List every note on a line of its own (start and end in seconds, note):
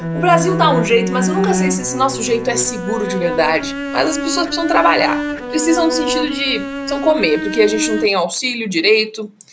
0.00 0.90 E3
0.90 1.77 F#3
1.77 2.65 B2
2.65 3.54 B3
3.57 4.47 C#4
4.48 5.38 D4
5.39 6.28 B3
6.28 7.17 C#4
7.18 8.06 D#4